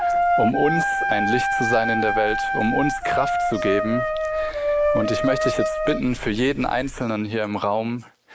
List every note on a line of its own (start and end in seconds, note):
0.00 0.50 F5
0.52 3.01 G5
3.01 3.51 F5
3.51 4.51 D#5
4.52 5.02 D5
5.02 6.02 D#5